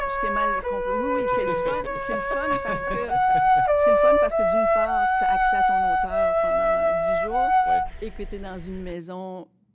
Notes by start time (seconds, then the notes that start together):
0.00 C#5
0.63 B4
1.84 C#5
3.07 F#5
3.67 D5
4.30 E5
4.86 F#5
6.09 E5
7.27 F#5